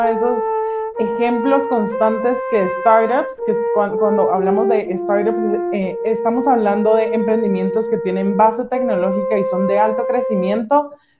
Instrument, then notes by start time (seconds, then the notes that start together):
horn
0.00 A4
0.95 A#4
1.91 C5
3.38 A#4
3.89 A4
4.33 G4
4.84 F4
5.82 A#4
8.71 C5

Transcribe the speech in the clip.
de esos ejemplos constantes que startups, que cuando, hablamos de startups, eh, estamos hablando de emprendimientos que tienen base tecnológica y son de alto crecimiento,